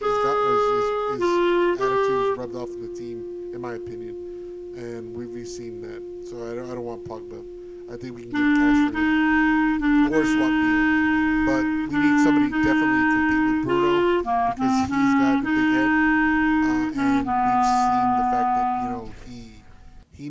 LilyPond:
\new Staff \with { instrumentName = "clarinet" } { \time 4/4 \tempo 4 = 101 gis'2 f'4 g'4 | f'1~ | f'1~ | f'2 d'4 dis'4~ |
dis'8 d'8 dis'2. | d'4 dis'2 f'4 | ais8 c'8 cis'4 dis'2~ | dis'8 cis'8 b2. | }